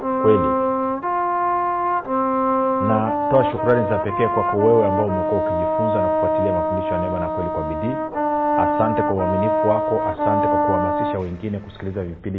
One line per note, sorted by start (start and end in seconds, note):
0.00 1.02 C4
1.02 2.03 F4
2.03 3.03 C4
3.03 3.54 D4
3.55 4.06 D#4
4.07 4.57 F4
4.57 5.07 D4
5.07 8.12 D#4
8.14 9.15 D4
9.18 10.16 D#4
10.16 11.18 D4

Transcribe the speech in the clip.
kweli. Natoa shukurani za pekee kwako wewe ambao umekuwa ukijifunza na kufuatilia mafundisho ya neema na kweli kwa bidii. Asante kwa uaminifu wako asante kwa kuhamasisha wengine kusikiliza vipindi